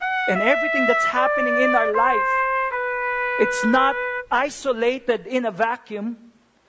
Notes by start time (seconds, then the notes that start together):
0.00 F#5
0.35 E5
1.15 D5
1.94 C5
2.71 B4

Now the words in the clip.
And everything that's happening in our life, it's not isolated in a vacuum.